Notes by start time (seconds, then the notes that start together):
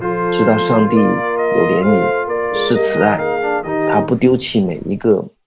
0.00 F3 F4 A4 C5
0.88 A#3 A#4
0.95 D5
1.37 D#5
1.81 A3 C5 F5
2.27 A#3 A#4 D5
2.52 G#3
2.73 G3 A#3 D#5
2.94 D#3 D#4
3.18 A#3 G#4 F5
3.41 D4
3.63 D#3 D#4 G4 D#5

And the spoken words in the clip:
知道上帝有怜悯、是慈爱，他不丢弃每一个